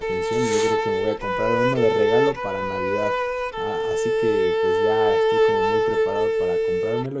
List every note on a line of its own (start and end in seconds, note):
0.01 1.18 A4
1.21 1.75 B4
1.75 2.34 A4
2.34 3.51 B4
3.51 7.04 A4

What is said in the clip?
atención y yo creo que me voy a comprar uno de regalo para Navidad. Así que pues ya estoy como muy preparado para comprármelo